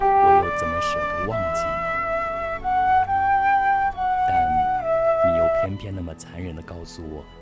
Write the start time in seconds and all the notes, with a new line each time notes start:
0.00 G4
0.42 D5
1.29 E5
2.61 F#5
3.06 G5
3.94 F#5
4.80 E5